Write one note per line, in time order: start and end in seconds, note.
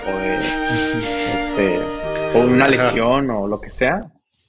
0.00 1.02 D#4
0.00 3.00 A#4
0.00 1.02 G5
1.02 2.02 A#3
1.02 2.02 D4
1.02 1.52 F5
1.52 3.02 D#5
2.02 3.02 D#3
2.02 3.02 G4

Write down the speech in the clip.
O de este, o una lección o lo que sea,